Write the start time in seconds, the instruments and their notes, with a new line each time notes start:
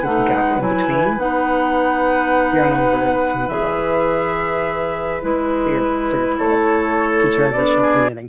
0.00 bassoon A3, clarinet D#4, oboe B4, flute F#5
0.32 bassoon G#3
0.59 bassoon F#3, clarinet E4, flute G#5
0.87 bassoon E3
1.17 bassoon B3, clarinet D#4, flute F#5
3.47 bassoon E3, clarinet G#4, flute E5
5.21 bassoon G#3, clarinet E4, flute B4
6.37 bassoon A3, oboe A4, flute C#5
7.51 bassoon B3, clarinet D4, flute D5
7.82 oboe G#4